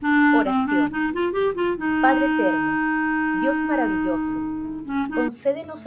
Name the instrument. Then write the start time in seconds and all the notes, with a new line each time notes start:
clarinet
0.02 D4
0.45 C4
0.66 D4
0.90 D#4
1.13 F4
1.32 G4
1.55 F4
1.77 D#4
4.85 C#4
5.09 D#4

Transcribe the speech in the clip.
Oración. Padre eterno, Dios maravilloso, concédenos